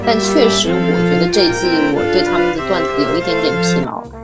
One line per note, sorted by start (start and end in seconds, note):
0.00 0.64 G3
0.00 0.64 A#3
0.00 0.62 G4
0.00 0.66 E5
0.62 1.29 F3
0.62 0.94 C4
0.62 1.26 A4
0.62 1.31 F5
0.94 1.58 F4
1.31 1.62 A#3
1.31 1.95 A#4
1.31 1.95 G5
1.60 1.94 C4
1.60 1.91 E4
1.92 2.56 D4
1.92 2.56 F4
1.92 2.25 A4
1.92 2.57 F5
2.25 2.56 B4
2.56 2.87 C4
2.56 3.21 G4
2.56 3.83 C5
2.56 3.20 E5
2.89 3.21 A#3
3.20 3.51 A3
3.20 3.84 A4
3.20 3.84 F5
3.51 3.83 F3